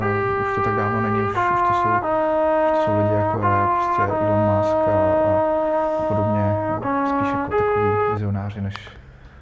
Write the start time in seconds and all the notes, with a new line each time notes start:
0.00 G4
1.35 F4
2.02 D#4
3.42 F4
4.08 D#4
6.83 C#4
7.50 G#4